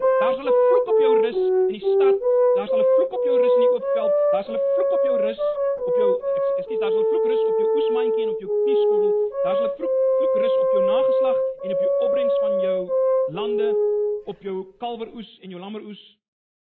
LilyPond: \new Staff \with { instrumentName = "horn" } { \time 4/4 \tempo 4 = 135 c''4 b'4 a'4 fis'4 | g'4 b'4 c''4 b'4~ | b'8 cis''8 d''4 cis''2 | d''8 cis''8 b'4 cis''4 a'4~ |
a'2. gis'4~ | gis'4 cis''4 c''2~ | c''2 cis''2~ | cis''4 c''4 gis'2 | }